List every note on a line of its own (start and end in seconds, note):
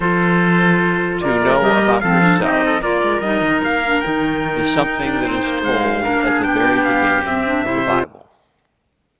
0.00 1.20 F3
0.00 1.59 F4
0.00 1.21 A4
0.00 1.19 C5
1.20 1.40 A#3
1.20 2.02 A#4
1.20 1.60 D5
1.40 1.60 A3
1.60 2.01 G3
1.60 2.00 G4
1.60 1.99 D#5
1.99 2.42 F3
1.99 2.21 C4
1.99 2.43 A4
1.99 2.40 F5
2.21 2.37 D4
2.37 2.81 C4
2.37 2.77 D#4
2.37 2.82 D#5
2.44 2.64 G4
2.64 2.81 A4
2.81 3.02 A#3
2.81 3.22 F4
2.81 5.22 A#4
2.81 3.20 D5
3.02 3.22 G#3
3.20 3.41 G3
3.20 3.82 D#4
3.20 3.60 D#5
3.41 3.61 D#3
3.64 4.04 A#3
3.64 4.01 F5
3.85 4.03 D4
4.01 4.81 D#3
4.01 6.02 D#4
4.01 5.62 G5
4.81 5.01 D#4
5.04 5.24 D4
5.24 5.43 C4
5.24 6.03 C5
5.43 5.62 A#3
5.62 6.02 G#3
5.62 6.43 F5
6.02 6.43 A#3
6.02 7.23 D4
6.02 6.23 A#4
6.24 6.45 G#4
6.43 7.24 B3
6.43 7.66 G4
6.43 6.83 G5
6.84 7.24 F5
7.25 7.65 C4
7.25 7.46 C4
7.25 8.04 E5
7.46 7.64 D4
7.64 8.04 C3
7.64 7.85 E4
7.64 8.04 C5
7.87 8.04 F4